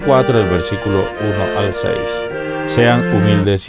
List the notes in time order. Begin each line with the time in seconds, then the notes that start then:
0.00 G3 G4 A#4 D5
0.29 A3
0.57 A#3 F4
1.14 A3 C5 D#5
1.72 A#3 A#4 D5
2.30 D#3 G4 C5
2.89 F3 F4 A4
3.16 D#4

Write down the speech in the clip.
4, del versículo 1 al 6. Sean humildes